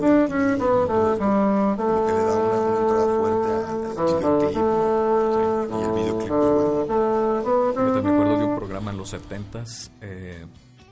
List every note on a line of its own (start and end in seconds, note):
0.00 0.28 D4
0.28 0.57 C#4
0.59 0.87 B3
0.87 1.16 A3
1.18 1.77 G3
1.77 3.95 A3
3.95 4.20 E3
4.20 4.50 D3
4.54 5.68 A3
5.68 6.26 A2
6.27 6.86 D3
6.87 7.43 A3
7.43 7.72 B3
7.74 8.02 C4
8.02 8.60 D4